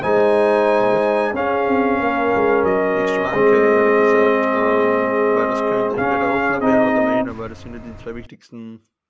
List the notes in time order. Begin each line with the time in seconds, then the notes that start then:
0.00 G#3 D#4 C5 G#5
1.34 C#4 G#4 F5
1.66 C4
1.99 A#3 A#4
2.35 G#3
2.63 F#3 D#5
3.30 G#3 C4 G#4
5.97 C#4 F5
6.60 C4 D#4 D#5